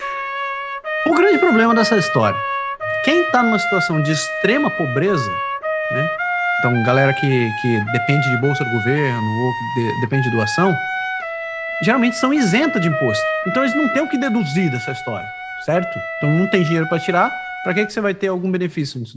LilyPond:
\new Staff \with { instrumentName = "trumpet" } { \time 4/4 \tempo 4 = 107 cis''4. dis''8 f''4 dis''4 | cis''4 dis''4 f''4 dis''4~ | dis''4 cis''4 dis''4 f''4 | g''4 gis''4 f''4 fis''4 |
ais''2 gis''4 fis''4 | e''2 fis''8 e''8 dis''4 | e''4 fis''2. | e''2 fis''2 | }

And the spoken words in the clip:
O grande problema dessa história, quem está numa situação de extrema pobreza, né? Então, galera que, que depende de bolsa do governo ou que de, depende de doação, geralmente são isentas de imposto. Então, eles não têm o que deduzir dessa história, certo? Então, não tem dinheiro para tirar, para que, que você vai ter algum benefício nisso